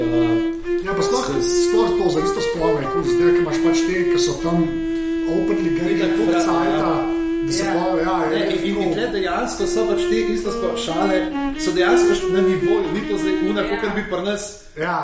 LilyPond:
\new Staff \with { instrumentName = "viola" } { \time 4/4 \tempo 4 = 138 e'4. f'8 g'4 f'4~ | f'4 g'8 ais'8 a'8 g'8 f'4 | e'4 f'4 e'2~ | e'1~ |
e'1~ | e'2 f'2 | ais4 dis'4 cis'8 dis'8 f'4 | fis'4 f'8 dis'16 cis'16 dis'2 | }